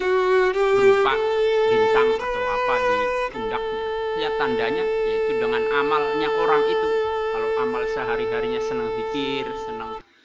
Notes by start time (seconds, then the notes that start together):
0.00 F#4
0.53 G4
1.10 A4
2.19 B4
3.33 A4